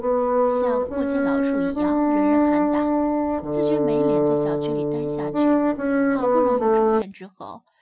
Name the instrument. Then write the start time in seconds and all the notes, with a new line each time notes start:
bassoon
0.00 B3
0.89 C#4
1.74 D4
3.42 D3
5.32 D4
5.77 C#4
6.19 B3
6.59 A3